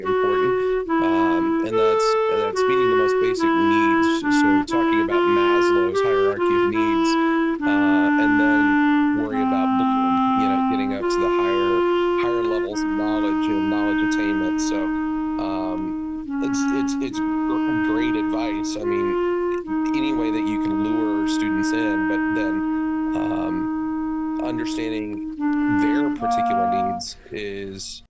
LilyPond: \new Staff \with { instrumentName = "clarinet" } { \time 4/4 \tempo 4 = 71 fis'4 e'4 a'4 fis'4 | e'4 d'8 e'8 f'4 g'8 f'8 | e'4 d'2 c'4~ | c'4 f'2 dis'4~ |
dis'2.~ dis'16 cis'8.~ | cis'16 dis'2 f'4 dis'8.~ | dis'1~ | dis'2 d'4 ais4 | }